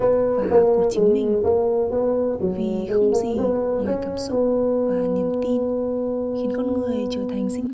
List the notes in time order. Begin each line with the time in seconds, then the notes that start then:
0.00 B3
0.50 A#3
0.94 G#3
1.43 A#3
1.90 B3
2.40 F#3
2.88 G#3
3.12 A#3
3.37 B3
3.85 C#4
4.29 B3